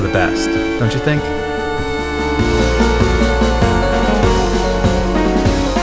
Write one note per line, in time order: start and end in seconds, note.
0.00 0.84 C#4
0.00 0.82 E4
0.00 5.73 A4
0.00 0.82 G5
0.82 5.32 D4
0.82 1.65 D4
0.82 5.72 F#5
1.65 5.73 D3
5.33 5.73 C#4